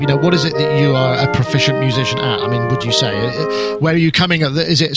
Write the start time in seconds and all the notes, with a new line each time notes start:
0.00 G#3 D4 F4 A#4
0.24 C4
0.47 G3 A#3 A#4 D#5
0.93 F3 C4 G#4 F5
1.17 D4
1.42 D#3 D#4 G4 D#5
1.92 G#3 G#4 C5
2.37 G3 F4 D5
2.62 F3
2.85 G3 D#4 A#4 D#5
3.10 C#4
3.33 G#3 C4 G#4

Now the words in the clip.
You know, what is it that you are a proficient musician at? I mean, would you say uh, where are you coming at? Is it